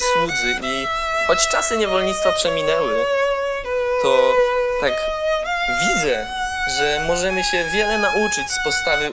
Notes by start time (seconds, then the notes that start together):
0.00 B4
0.28 F#5
0.62 E5
1.84 D#5
2.45 C#5
3.64 B4
4.86 D#5
5.45 F5
6.08 F#5
7.28 G#5
8.49 F#5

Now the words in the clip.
słudzy. I choć czasy niewolnictwa przeminęły, to tak widzę, że możemy się wiele nauczyć z postawy